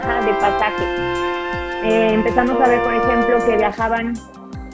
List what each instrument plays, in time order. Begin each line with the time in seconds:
0.00 bassoon E4, clarinet G4, oboe C5, flute G5
0.62 clarinet F4, bassoon F4, flute A5
1.84 bassoon F3
2.48 bassoon A#3, oboe D5, flute F5